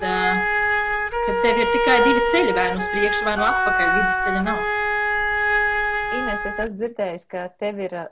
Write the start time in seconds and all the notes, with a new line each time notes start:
0.00 G#4
1.11 A#4
2.77 G#4
3.35 F#4
4.44 G#4